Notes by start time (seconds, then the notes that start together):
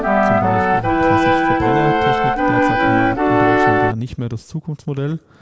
0.00 G3 B3 G4 E5
0.41 F#3 A4 F#5
0.82 E3 E4 B4 G5
1.58 A3 C5 F#5
2.00 A4
2.35 B3 D4 B4 G5
2.75 C#4 E4
3.15 D4 F#4 A4 F#5